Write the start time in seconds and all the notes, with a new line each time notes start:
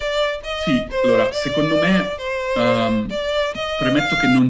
0.00 D5
0.43 D#5
0.90 C5
1.31 D5
2.18 C5
3.10 D5
3.54 D#5
3.96 F5